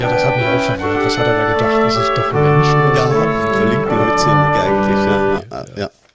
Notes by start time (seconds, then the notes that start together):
0.00 B3 D4 B4 G5
0.39 C#4 E4
0.78 D4 F#4 A4 F#5
0.96 G4
1.15 A4 D5
1.54 A3 E5
1.94 G4 C#5
2.32 D3 F#4 A4 D5
3.09 A3 E4 C#5
3.48 G3
3.87 F#3 D4 D5
4.22 D3
4.63 G3 G4 B4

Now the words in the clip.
Ja, das hat mich auch verwirrt. Was hat er da gedacht? Ist es doch ein Mensch oder ja, so? Und, völlig und, blödsinnig eigentlich. Ja, ja, ja, ja,